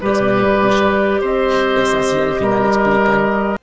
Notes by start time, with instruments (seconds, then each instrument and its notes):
0.00 bassoon G3, clarinet G4, oboe B4, flute D5
1.20 bassoon C4, oboe C5, flute D#5
2.40 bassoon G3, oboe A#4